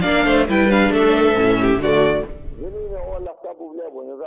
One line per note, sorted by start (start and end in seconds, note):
0.00 0.25 A#3
0.00 0.46 D4
0.00 0.23 D5
0.00 0.44 F5
0.25 0.48 A3
0.25 0.47 C5
0.48 0.89 G3
0.48 0.70 E4
0.48 0.92 B4
0.48 0.70 G5
0.70 1.35 D4
0.70 0.93 F5
0.89 1.33 A3
0.89 1.58 A4
0.89 1.81 E5
1.35 1.77 A2
1.35 1.79 C#4
1.61 1.81 G4
1.77 2.21 D3
1.77 2.26 A3
1.77 2.25 F#4
1.77 2.26 D5